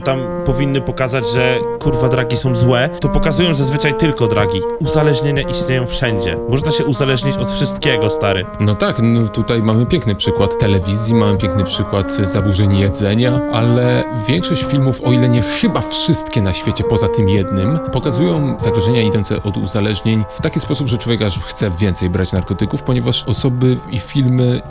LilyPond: \new Staff \with { instrumentName = "bassoon" } { \time 4/4 \tempo 4 = 100 f2 ais4 dis4 | f4 g4 a4 ais4 | dis4 f4 ais,4 ais8 gis8 | g4 dis4 gis2~ |
gis4 ais4 gis8 ais8 c'8 gis8 | cis'4 cis4 d'4 dis'4 | c'4 d'4 dis'2 | ais4 c'4 f4 ais4 | }